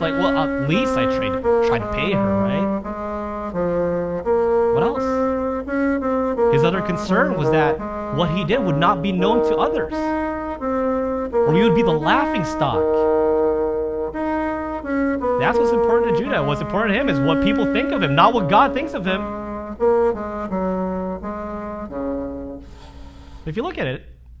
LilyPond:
\new Staff \with { instrumentName = "bassoon" } { \time 4/4 \tempo 4 = 85 cis'4 c'4 ais8 gis8 g4 | gis4 f4 ais4 c'4 | cis'8 c'8 ais8 gis8 fis8 dis8 gis4 | cis4 dis4 dis'4 c'4 |
ais4 dis'4 dis2 | dis'4 cis'8 b8 ais4 gis4 | cis'2 cis4 gis4 | ais8 gis8 fis4 gis4 cis4 | }